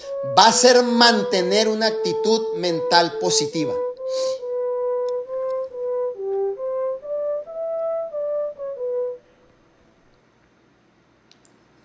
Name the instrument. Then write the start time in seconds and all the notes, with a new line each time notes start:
horn
0.00 C#5
0.46 B4
1.76 A4
2.63 B4
3.09 A4
3.51 B4
3.96 C5
4.38 B4
5.25 C5
5.71 B4
6.15 G4
6.56 C5
7.02 D5
7.46 E5
8.11 D5
8.56 C#5
8.76 B4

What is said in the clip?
va a ser mantener una actitud mental positiva.